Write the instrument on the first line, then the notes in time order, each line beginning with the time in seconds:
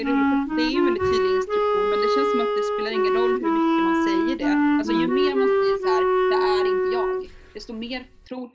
clarinet
0.00 C#4
0.46 D#4
0.72 F4
0.96 F#4
1.47 G#4
2.90 F#4
3.40 E4
4.37 D4
4.84 E4
5.07 F#4
5.32 G4
5.79 F#4